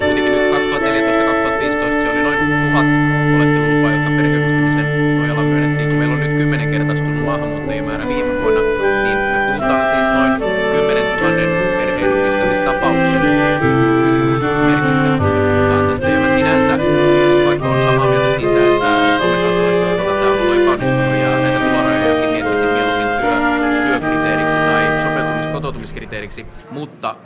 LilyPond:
<<
  \new Staff \with { instrumentName = "clarinet" } { \time 4/4 \tempo 4 = 75 d''4 e''4 fis''2~ | fis''1~ | fis''2. g''4 | e''4 d''4 c''4 b'4 |
c''8 b'8 a'2 g'4 | c''4 d''4 dis''8 d''8 dis''8 f''8 | d''2 c''4 dis''4 | f''2 dis''2 | }
  \new Staff \with { instrumentName = "oboe" } { \time 4/4 a'1~ | a'1~ | a'2 b'2 | g'4 a'2 g'4~ |
g'2 fis'4 d'4 | g'8 a'8 b'4 c''8 b'8 c''4~ | c''4 b'4 g'2 | c''4 ais'8 gis'8 g'2 | }
  \new Staff \with { instrumentName = "viola" } { \time 4/4 fis'4 e'4 d'2~ | d'1~ | d'1 | c'4 a4 d'2 |
c'8 d'8 e'4 d'8 c'8 b4 | c'4 f'4 g'4 f'8 dis'8 | gis'4 g'8 f'8 dis'2~ | dis'4 d'4 ais2 | }
  \new Staff \with { instrumentName = "tuba" } { \time 4/4 d'4 cis'4 d'4 d4~ | d1~ | d4 d'8 cis'8 b8 a8 g4 | c'4 fis4 e8 fis8 g8 fis8 |
e8 d8 c4 d4 g,4 | dis4 d4 c4 gis4 | f4 g4 c4 c'8 ais8 | gis4 ais4 dis2 | }
>>